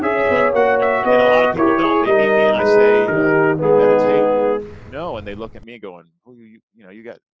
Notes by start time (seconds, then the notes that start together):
0.00 C#4 G#4 C#5 E5
0.29 B3
0.52 A#3 F#4 F#5
0.80 E5
1.02 B3 B4 D#5
1.55 E4 G4 A#4 C#5
1.81 G#4
2.05 G3 D#4 A#4 D#5
2.56 G#3 G#4 B4
3.07 D#3 G4 A#4
3.57 G#3 B3 D#4 G#4